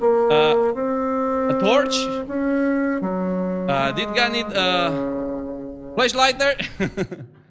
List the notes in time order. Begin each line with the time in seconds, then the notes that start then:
0.00 A#3
0.74 C4
2.27 C#4
3.01 F#3
3.78 G#3
4.52 C#3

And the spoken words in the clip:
uh, a torch? Uh, did God need a flashlight